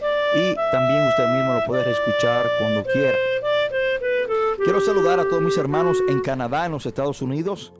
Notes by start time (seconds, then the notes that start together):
0.00 D5
0.56 E5
1.70 D5
2.85 C5
3.41 D5
3.70 C5
4.00 B4
4.27 A4
4.57 G4
5.68 F#4